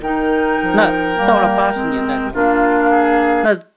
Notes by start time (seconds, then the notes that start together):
0.00 D#3 D#4 A#4 G5
0.62 F3
1.15 G3 A#3
1.74 G#3 C4
2.33 A#3 D4 F4 F5
2.90 G#4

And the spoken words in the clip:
那到了八十年代之后呢？那